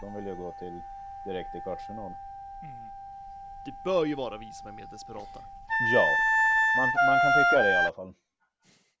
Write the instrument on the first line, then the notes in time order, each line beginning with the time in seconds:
clarinet
0.00 G5
5.68 A5
6.95 F5
7.57 G5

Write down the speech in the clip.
de vill ju gå till direkt i kvartsfinal. Mm. Det bör ju vara vi som är mer desperata. Ja, man, man kan tycka det i alla fall.